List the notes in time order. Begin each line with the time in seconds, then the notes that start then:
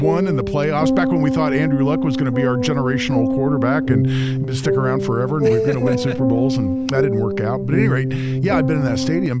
0.00 G3
0.79 C4
2.32 B3
3.08 C4
3.87 C3
4.63 G3
5.39 A3
5.80 B3
6.17 C4
6.93 G3
7.70 C3
8.49 C4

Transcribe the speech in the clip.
won in the playoffs. Back when we thought Andrew Luck was going to be our generational quarterback and stick around forever, and we are going to win Super Bowls, and that didn't work out. But at any rate, yeah, I've been in that stadium.